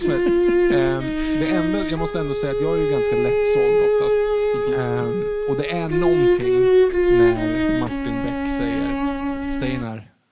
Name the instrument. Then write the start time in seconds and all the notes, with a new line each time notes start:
viola
0.01 F4
0.99 D#4
1.95 G#4
5.90 F4
6.41 F#4
6.91 F4
7.35 D#4
7.88 C#4